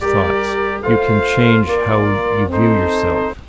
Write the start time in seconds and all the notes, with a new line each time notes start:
0.00 G3 G4 A#4 D5
0.81 A3 F4 C5 F5
1.66 A#3 A#4 D5
2.47 C4 D#4 A4 C5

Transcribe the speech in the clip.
thoughts. You can change how you view yourself.